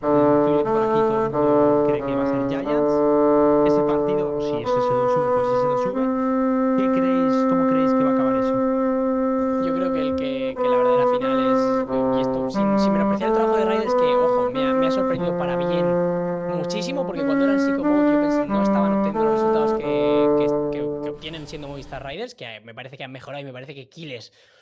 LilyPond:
\new Staff \with { instrumentName = "bassoon" } { \time 4/4 \tempo 4 = 91 d4 a4 d4 cis4 | d2. b4~ | b4 c'2.~ | c'1 |
b4 c'4 c4 g4 | a4 b4 c'4 f4~ | f2 cis'4 d'4 | g4 a4 d2 | }